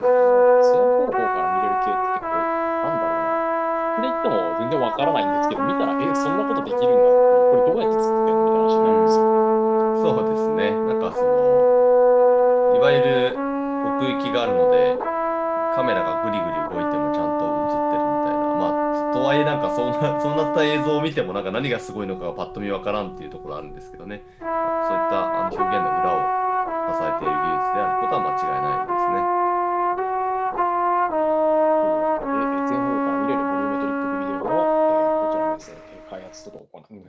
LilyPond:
\new Staff \with { instrumentName = "trombone" } { \time 4/4 \tempo 4 = 54 b4 fis'4 e'2~ | e'8 d'8 cis'4 b4 a4~ | a2 b2 | cis'4 b8 e'4. d'4~ |
d'2. fis'4~ | fis'2 e'4 fis'4 | e'8 fis'4. f'4 fis'8 f'8 | dis'4 cis'2 dis'4 | }